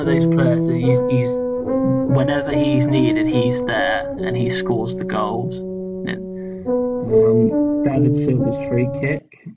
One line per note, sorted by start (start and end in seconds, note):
0.02 0.82 E3
0.82 1.65 B3
1.66 2.07 C4
2.08 2.50 C#4
2.51 2.90 D4
2.90 3.31 D#4
3.31 3.73 B3
3.75 4.17 C#4
4.17 6.65 F#3
6.65 7.07 B3
7.09 7.50 A3
7.50 7.92 D4
7.93 8.35 D3
8.38 9.19 C#4